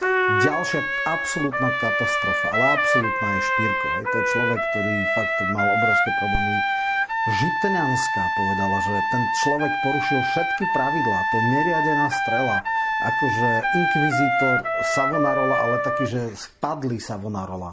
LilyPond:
\new Staff \with { instrumentName = "trumpet" } { \time 4/4 \tempo 4 = 119 fis'4 cis''2 d''4~ | d''4 e''8 d''8 c''2 | b'4 e''2 f''4 | g''2 a''2~ |
a''2. g''4~ | g''4 a''2. | g''4 a''2 g''4 | f''4 e''4 d''2 | }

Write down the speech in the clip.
Ďalšia absolútna katastrofa, ale absolútna je Špírko. Hej. To je človek, ktorý fakt mal obrovské problémy. Žitňanská povedala, že ten človek porušil všetky pravidlá, to je neriadená strela, akože inkvizítor Savonarola, ale taký, že spadlý Savonarola.